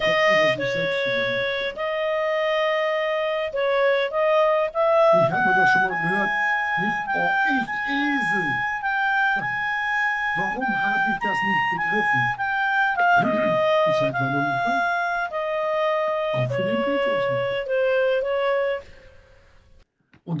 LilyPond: \new Staff \with { instrumentName = "clarinet" } { \time 4/4 \tempo 4 = 102 dis''4 cis''2 dis''4~ | dis''2 cis''4 dis''4 | e''4 fis''4 gis''2 | g''4 gis''2 g''4 |
gis''2 g''4 ais''4 | gis''4 g''4 f''8 dis''4. | f''2 dis''2 | cis''2 c''4 cis''4 | }